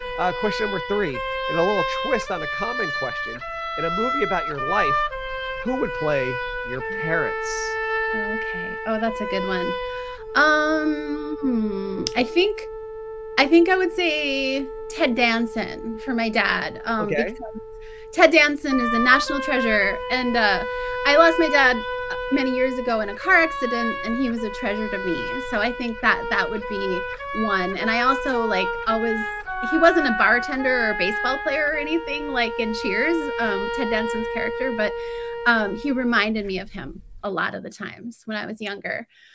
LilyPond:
\new Staff \with { instrumentName = "oboe" } { \time 4/4 \tempo 4 = 53 b'4 c''4 d''4 e''4 | d''8 c''8 b'4 a'2 | b'4 a'2.~ | a'1~ |
a'8 d''8 c''8 b'2~ b'8~ | b'8 cis''4 b'4. ais'8 b'8 | cis''8 b'8 ais'8 gis'8 fis'4 gis'4 | ais'1 | }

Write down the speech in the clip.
uh, question number three in a little twist on a common question in a movie about your life who would play your oh. parents okay oh that's a good one um i think i think i would say ted danson for my dad um okay. ted danson is a national treasure and uh i lost my dad many years ago in a car accident and he was a treasure to me. So i think that that would be one. And i also like always he wasn't a bartender or baseball player or anything like in cheers um, ted danson's character but um, he reminded me of him a lot of the times when i was younger.